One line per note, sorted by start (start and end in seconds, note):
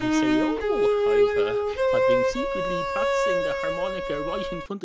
0.00 0.58 D#4
0.60 1.76 G#4
1.76 2.33 C5
2.33 4.66 C#5